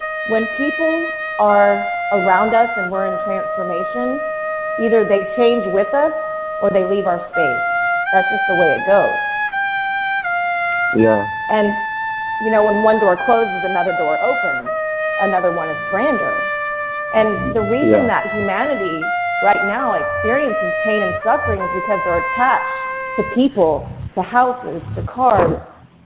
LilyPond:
\new Staff \with { instrumentName = "trumpet" } { \time 4/4 \tempo 4 = 82 dis''2 f''2 | dis''1~ | dis''2 f''4 g''4 | gis''4 g''4 f''4 a''4~ |
a''2 g''4 f''4 | dis''4 d''2. | e''2 f''4 d''4 | dis''4 d''8 c''2~ c''8 | }